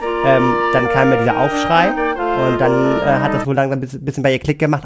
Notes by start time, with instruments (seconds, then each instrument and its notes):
0.00 bassoon A#3, clarinet F4, oboe D5, flute A#5
0.84 clarinet A#4, flute F5
1.28 bassoon D#4, oboe D#5, flute G5
1.49 bassoon D4
1.73 bassoon C4, clarinet D#4
1.95 bassoon A#3, oboe D5
2.14 bassoon A3, clarinet F4, oboe C5, flute F5
2.37 flute D#5
2.59 bassoon A#3, oboe A#4, flute D5
2.81 bassoon A3
3.02 bassoon G3, clarinet D#4, flute D#5
3.24 oboe A4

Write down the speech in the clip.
Ähm, dann kam ja dieser Aufschrei und dann äh, hat das wohl langsam ein bisschen, bei ihr Klick gemacht.